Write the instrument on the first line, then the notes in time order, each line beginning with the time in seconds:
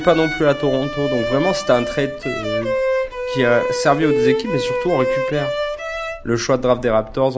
violin
0.00 F#5
0.42 D5
2.22 E5
2.43 D5
2.63 C5
3.10 B4
3.99 A4
4.44 B4
4.87 C5
5.32 D5
5.78 E5